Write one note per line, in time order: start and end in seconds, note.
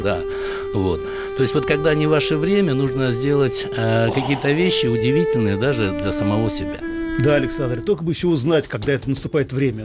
0.00 4.51 G4
4.55 5.66 A4
5.66 6.79 D4
6.80 7.90 E4